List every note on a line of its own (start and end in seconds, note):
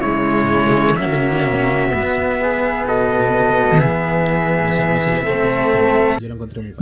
0.00 0.95 C#3
0.00 0.96 G#3
0.00 0.95 E4
0.00 0.95 C#5
0.95 1.88 A#3
0.95 1.91 C#4
0.95 2.41 F#4
0.95 2.86 E5
1.88 2.84 B3
1.88 5.25 B3
2.41 2.87 G#4
2.86 3.81 B2
2.86 3.80 A4
2.86 3.79 D#5
3.79 5.25 E3
3.79 5.23 G#4
3.79 6.17 E5
5.24 6.18 A3
5.24 6.18 C4
5.24 6.18 A4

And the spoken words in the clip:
Sí, e- era una película muy buena, sí. Yo la encontré muy buena. No sé, no sé ya otras opiniones, pero yo la encontré muy buena.